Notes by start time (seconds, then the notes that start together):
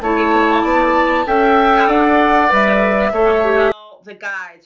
0.00 A3 E4 C#5 A5
0.62 B3 D5
1.25 C#4 A4 E5 G5
1.87 D4 D5 F#5
2.48 G3 B4 E5
3.12 A3 A4 C#5
3.44 G4